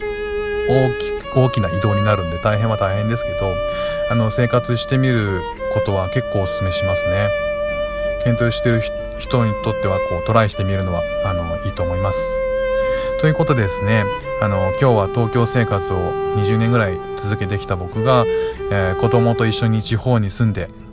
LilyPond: \new Staff \with { instrumentName = "violin" } { \time 4/4 \tempo 4 = 97 gis'2 cis''2 | d''1~ | d''8 ais'8 c''8 d''2~ d''8~ | d''2. c''4~ |
c''4 d''2 c''4~ | c''2 b'4 c''4 | g'1~ | g'4 a'4 g'2 | }